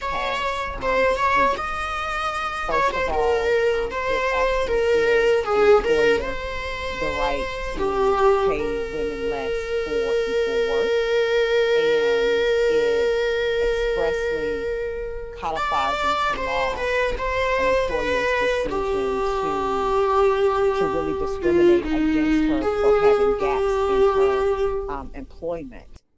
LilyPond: \new Staff \with { instrumentName = "viola" } { \time 4/4 \tempo 4 = 77 cis''4 c''8 cis''8 dis''4. cis''16 c''16 | ais'4 c''4 ais'4 gis'8 ais'8 | c''2 g'4 ais'4~ | ais'1~ |
ais'1 | d''4 c''8 b'8 c''4 b'4 | g'2.~ g'8 f'8 | dis'4 gis'4 g'2 | }